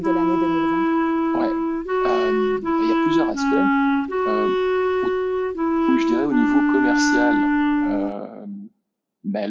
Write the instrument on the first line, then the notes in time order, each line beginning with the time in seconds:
clarinet
0.00 E4
1.85 F#4
2.62 E4
3.33 C#4
4.07 F#4
5.54 E4
6.28 D4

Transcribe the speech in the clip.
de l'année 2020 Ouais, euh, il y a plusieurs aspects. où, je dirais au niveau commercial, ben,